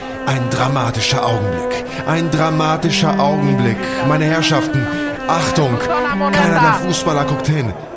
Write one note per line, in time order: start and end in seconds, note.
0.00 0.93 C4
0.94 1.85 B3
1.85 2.79 C4
2.81 3.75 G3
3.76 4.22 C4
4.22 4.68 D#4
4.68 5.15 D4
5.16 5.62 C4
5.62 6.09 B3
6.10 6.55 G3
6.55 7.47 C4